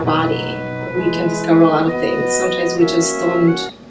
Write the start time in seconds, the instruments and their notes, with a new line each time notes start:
0.00 tuba B2, trombone F#3, horn D#4, trumpet B4
0.94 tuba E3, trombone G#3, horn E4
1.84 tuba B3, trombone B3, horn F#4, trumpet D#5
2.77 tuba A#3, trombone C#4, trumpet E5
3.47 trumpet F#5